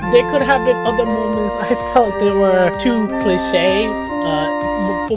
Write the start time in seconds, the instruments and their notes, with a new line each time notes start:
0.00 tuba F3, trombone F4, horn A4, trumpet A5
1.02 tuba A#3, horn D5, trumpet A#5
2.05 tuba G3, trombone G4
3.05 tuba C4, horn D#5, trumpet A5
3.82 trumpet A#5
4.08 tuba D4, trombone F4, horn D5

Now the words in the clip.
there could have been other moments I felt they were too cliche. Uh, for